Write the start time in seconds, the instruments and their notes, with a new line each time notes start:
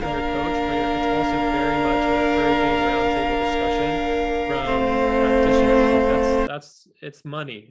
0.00 cello A#3, viola D4, violin A#4 F5
4.64 cello A3, viola C4, violin C5